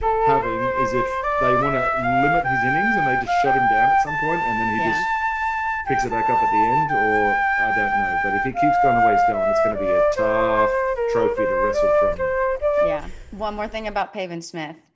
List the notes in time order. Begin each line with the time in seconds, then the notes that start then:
0.01 A4
0.42 C5
1.22 D5
1.62 E5
2.02 F5
2.43 G5
3.26 F5
3.44 G5
4.06 A5
5.85 G5
6.09 A5
6.88 G5
8.53 F5
9.32 E5
9.74 D5
10.16 C5
10.95 A#4
11.36 C5
11.73 D5
12.18 C5
12.60 D5